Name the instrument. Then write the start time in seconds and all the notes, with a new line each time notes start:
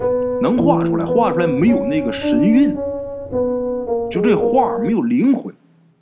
tuba
0.00 B3
0.58 E3
1.07 B3
1.66 C#4
2.21 D4
2.74 C#4
3.32 B3
3.86 A#3
4.13 G#3
4.39 A#3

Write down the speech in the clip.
能画出来，画出来没有那个神韵。就这画没有灵魂，